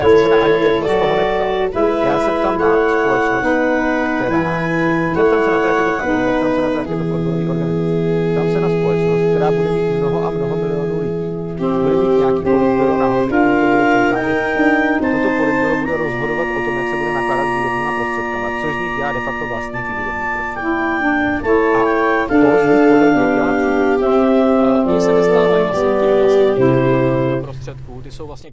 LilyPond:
<<
  \new Staff \with { instrumentName = "clarinet" } { \time 4/4 \tempo 4 = 70 cis''4 d''4 e''4 fis''4~ | fis''4 gis''4 fis''4. e''8~ | e''1~ | e''2.~ e''8 f''8~ |
f''8 g''4 a''4 ais''4.~ | ais''2. a''4 | g''4 a''8 g''8 f''2 | e''4 d''2 c''4 | }
  \new Staff \with { instrumentName = "viola" } { \time 4/4 a'2 b'4 cis''4 | b'2 cis''4 b'4 | gis'1~ | gis'4. g'4 c''4 ais'8~ |
ais'4. c''4 d''4.~ | d''1~ | d''4 cis''4 a'4 g'4~ | g'4 a'4 g'2 | }
  \new Staff \with { instrumentName = "saxophone" } { \time 4/4 e'4 fis'4 e'2 | dis'4 e'2 dis'4 | b1~ | b4. c'4 g'4 f'8~ |
f'8 dis'2 f'4.~ | f'1 | e'8 d'8 e'4 d'2 | c'4. b16 a16 b4 e'4 | }
  \new Staff \with { instrumentName = "tuba" } { \time 4/4 a4 fis4 gis4 a4 | b4 e4 a4 b4 | e1~ | e2~ e8 c'4 d'8~ |
d'8 dis'8 d'8 c'4 ais4.~ | ais1~ | ais4 a4 d'4 b4 | c'4 f4 g4 c4 | }
>>